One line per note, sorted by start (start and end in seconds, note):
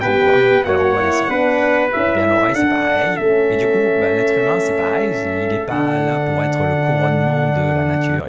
0.00 0.64 B3
0.00 0.65 G4
0.00 0.65 B4
0.00 0.63 G5
0.64 1.28 A#3
0.64 0.96 F#4
0.64 1.29 C#5
0.64 1.90 F#5
0.98 1.28 E4
1.28 1.92 B3
1.28 1.91 D4
1.28 2.20 B4
1.92 2.54 C#4
1.92 2.56 E4
1.92 2.54 E5
2.20 8.20 A4
2.54 3.17 D4
2.54 3.18 D4
2.54 3.16 F#5
3.16 5.70 A3
3.16 5.70 C#4
3.16 5.69 E5
5.69 8.20 D3
5.69 8.20 D4
5.69 8.20 F#5